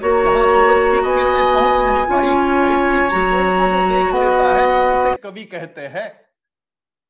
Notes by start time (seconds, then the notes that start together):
0.00 A#3 F#4 C#5 A#5
1.02 B3 D#5 G#5
2.06 C#4 F4 C#5
3.09 F#3 F#4 A#5
4.10 B3 D#5 F#5